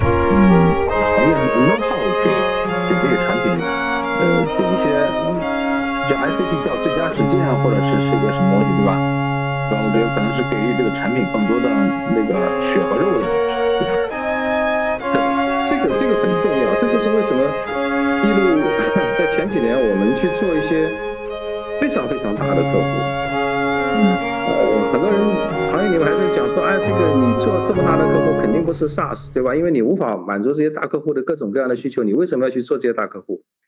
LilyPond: <<
  \new Staff \with { instrumentName = "violin" } { \time 4/4 \tempo 4 = 67 ais'4 c''8 cis''8 dis''4 f''4 | fis''8 f''8 dis''4 f''4 dis''4 | f''1~ | f''2~ f''8. fis''4 gis''16~ |
gis''8. f''4 dis''2 f''16~ | f''8. g''4 gis''2 dis''16~ | dis''4 f''2. | dis''8 f''16 fis''16 dis''2 cis''4 | }
  \new Staff \with { instrumentName = "saxophone" } { \time 4/4 f'8 g'8 gis'8 ais'8 c''4 cis''8 c''8 | ais'4. gis'2~ gis'8~ | gis'1~ | gis'4.~ gis'16 cis''2 dis''16~ |
dis''8. cis''4 c''2 cis''16~ | cis''4.~ cis''16 c''2~ c''16~ | c''4 cis''4 gis'4 ais'4~ | ais'8 fis'8 gis'4. fis'8 f'4 | }
  \new Staff \with { instrumentName = "trombone" } { \time 4/4 cis'4 dis'4 gis'2 | cis'4 dis'4. cis'4 c'8 | cis'1~ | cis'4.~ cis'16 gis'4 ais'4 dis'16~ |
dis'8. f'8 fis'8 gis'2~ gis'16~ | gis'8. ais'4 gis'2~ gis'16~ | gis'2 cis'2~ | cis'2 c'4 gis4 | }
  \new Staff \with { instrumentName = "double bass" } { \time 4/4 ais4 gis4. fis8 f4 | ais4 c'4 cis'4 gis4 | cis1~ | cis8. cis'4 c'4 ais4 c'16~ |
c'8. cis'4 gis2 cis'16~ | cis'8. dis'4 gis2~ gis16~ | gis4 cis4 cis'8 c'8 ais8 gis8 | fis8 dis8 gis4 gis,4 cis4 | }
>>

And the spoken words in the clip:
嗯行业 know how 给 给这个产品，呃，给一些呃 叫 ICP 叫最佳实践，或者是是一个什么东西，对吧？对吧？我觉得可能是给予这个产品更多的那个血和肉的东西，对吧？是的，这个这个很重要，这就是为什么一路在前几年我们去做一些非常非常大的客户，嗯，呃，很多人行业里面还在讲说，哎，这个你做这么大的客户肯定不是 SaaS，对吧？因为你无法满足这些大客户的各种各样的需求，你为什么要去做这些大客户？